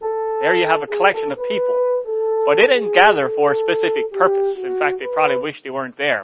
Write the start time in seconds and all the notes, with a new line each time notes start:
0.01 A4
0.88 G#4
1.13 A4
1.36 B4
2.05 A4
2.73 G#4
3.20 A4
4.11 G4
4.54 F#4
5.00 B4